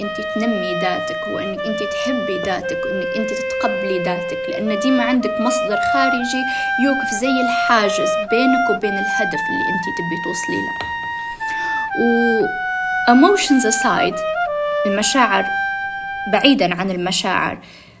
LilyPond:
\new Staff \with { instrumentName = "clarinet" } { \time 4/4 \tempo 4 = 116 dis''2. d''4~ | d''4 c''2.~ | c''4 d''4 dis''4 f''4 | g''2 f''4 dis''4 |
f''4 g''4 a''4 ais''4~ | ais''2 a''4 g''4 | fis''2 g''4 f''16 dis''8 f''16 | d''4 g''2. | }